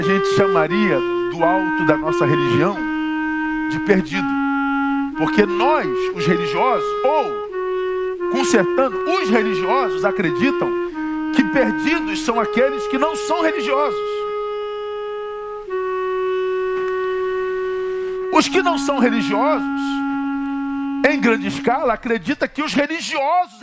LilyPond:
\new Staff \with { instrumentName = "clarinet" } { \time 4/4 \tempo 4 = 88 g'4 f'4 dis'4 f'4 | dis'2 cis'4. dis'8 | f'8 fis'8 gis'2 fis'4 | f'4 fis'2 f'4 |
dis'2 gis'2~ | gis'2. fis'4~ | fis'2. cis'4~ | cis'1 | }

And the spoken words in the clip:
gente chamaria do alto da nossa religião de perdido. Porque nós, os religiosos, ou consertando, os religiosos acreditam que perdidos são aqueles que não são religiosos. Os que não são religiosos, em grande escala, acreditam que os religiosos